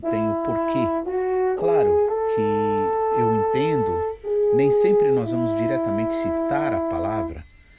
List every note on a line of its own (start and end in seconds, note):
0.02 1.05 E4
1.05 1.58 F#4
1.58 2.08 G#4
2.08 4.19 A4
4.23 5.23 G#4
5.23 7.33 E4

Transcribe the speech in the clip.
tem o porquê. Claro que eu entendo, nem sempre nós vamos diretamente citar a palavra,